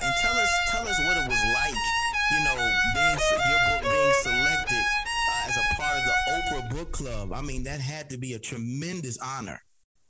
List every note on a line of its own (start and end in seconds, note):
0.00 0.84 F5
0.87 1.29 F#5
1.30 1.72 G#5
1.74 2.13 A#5
2.13 2.55 G#5
2.57 2.94 F#5
2.94 3.15 F5
3.17 3.38 D#5
3.38 3.80 F5
3.83 4.24 C#5
4.24 4.66 F#5
4.66 5.05 G#5
5.05 5.47 A#5
5.48 5.79 G#5
5.79 6.74 F#5